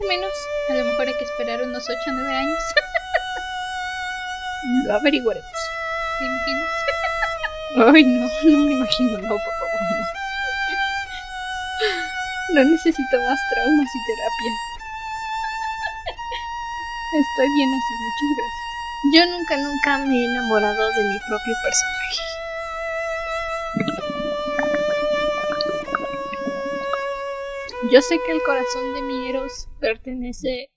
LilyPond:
\new Staff \with { instrumentName = "violin" } { \time 4/4 \tempo 4 = 65 d''2 e''4 fis''4~ | fis''2 e''2 | dis''2 e''4 g''4 | fis''2 g''4 ais''4 |
a''4. ais''2~ ais''8~ | ais''4 a''8. g''4~ g''16 fis''4 | e''2 d''2 | cis''2 b'2 | }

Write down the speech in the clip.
o menos. A lo mejor hay que esperar unos ocho o nueve años. Lo averiguaremos. ¿Te imaginas? Ay, no, no me imagino, no, por favor, no. No necesito más traumas y terapia. Estoy bien así, muchas gracias. Yo nunca, nunca me he enamorado de mi propio personaje. Yo sé que el corazón de mi Eros pertenece